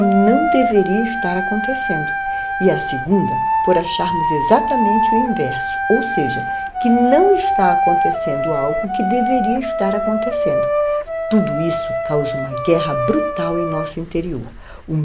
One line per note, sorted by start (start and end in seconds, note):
0.00 0.72 F5
0.73 3.08 G5
3.10 3.82 A5
3.82 4.54 A#5
4.54 5.26 A5
5.26 6.71 G5
6.71 7.41 F#5
7.41 8.13 G5
8.13 8.86 E5
8.86 9.58 F#5
9.60 10.30 E5
10.30 11.03 D5
11.06 12.50 E5
12.50 13.94 D5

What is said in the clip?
não deveria estar acontecendo. E a segunda, por acharmos exatamente o inverso, ou seja, que não está acontecendo algo que deveria estar acontecendo. Tudo isso causa uma guerra brutal em nosso interior, um